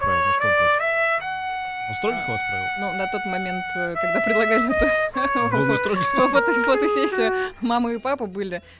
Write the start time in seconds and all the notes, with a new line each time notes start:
0.00 C#5
0.39 D5
0.79 E5
1.20 F#5
3.94 E5
4.69 D#5
5.13 C#5
5.51 B4
5.94 C#5
6.34 A#4
6.73 G#4
7.11 F#4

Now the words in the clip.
правил, может он против? Он строгих А, у вас правил? Ну, на тот момент, э, когда предлагали эту фотосессию, мама и папа были